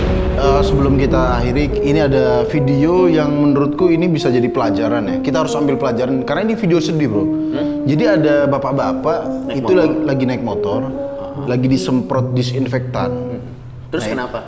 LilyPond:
\new Staff \with { instrumentName = "tuba" } { \time 4/4 \tempo 4 = 143 fis4 g4 fis8 e8 fis4 | gis4 a4 b4 c'4 | d'4 e'4 f'4 d'4 | c'4 ais2. |
dis4 dis'4 d'4 dis'4 | cis'4 c'8 ais8 c'8 cis'8 dis'4 | cis'4 gis8 c'8 cis'4 cis4 | fis4 b,2 b4 | }